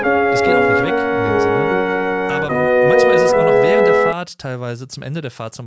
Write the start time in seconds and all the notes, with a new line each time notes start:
0.00 C#4 G#4 F5
0.45 B3
0.83 A#3 A#4 F#5
1.27 G#3
1.67 F#3
2.48 B3 F#4 D#5
2.90 A#3
3.31 G#3 G#4 E5